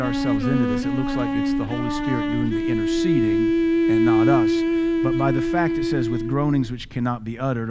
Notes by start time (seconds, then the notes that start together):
0.00 C#4
0.41 B3
0.82 C#4
1.70 D4
2.50 E4